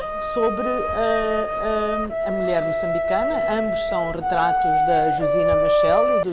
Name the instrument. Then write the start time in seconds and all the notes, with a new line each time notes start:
flute
0.00 D#5
2.09 E5
4.18 F#5
5.20 D5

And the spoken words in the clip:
sobre a, a, a, mulher moçambicana. Ambos são retratos da Josina Machel e do